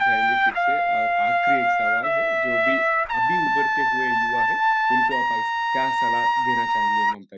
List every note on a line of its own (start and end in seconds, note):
0.00 0.51 G5
0.54 2.03 F5
2.03 3.05 E5
3.08 5.10 A5
5.10 7.13 A#5